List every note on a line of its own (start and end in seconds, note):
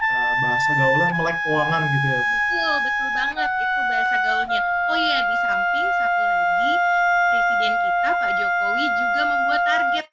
0.00 1.11 A5
1.11 3.33 G#5
3.35 4.46 F#5
4.47 10.00 F5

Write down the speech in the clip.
Uh, bahasa gaulnya melek keuangan gitu ya, Bu. Betul, betul banget itu bahasa gaulnya. Oh iya, di samping satu lagi Presiden kita Pak Jokowi juga membuat target